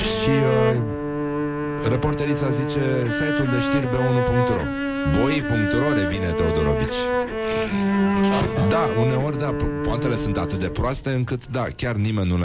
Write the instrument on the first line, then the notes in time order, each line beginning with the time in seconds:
cello
0.00 A3
0.75 D3
3.07 D4
3.45 C#4
3.82 B3
4.62 C#4
5.41 D4
6.12 A3
6.88 B3
7.30 A3
7.70 G3
8.43 A3
9.21 D3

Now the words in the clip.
Și uh, reporterița zice site-ul de știri b1.ro Boi.ro revine Teodorovici Da, uneori, da, po- poantele sunt atât de proaste încât, da, chiar nimeni nu le